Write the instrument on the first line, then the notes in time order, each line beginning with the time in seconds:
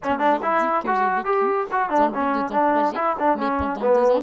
trombone
0.03 C#4
0.18 D4
0.42 E4
0.87 F#4
1.24 G4
1.71 F#4
1.89 D4
2.14 C#4
2.51 D4
2.95 E4
3.19 D4
3.37 C#4
3.81 B3